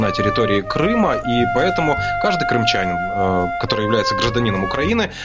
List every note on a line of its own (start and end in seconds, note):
0.00 0.60 D5
0.62 1.22 D#5
1.22 3.67 F5
3.67 4.28 C5
4.28 4.89 C#5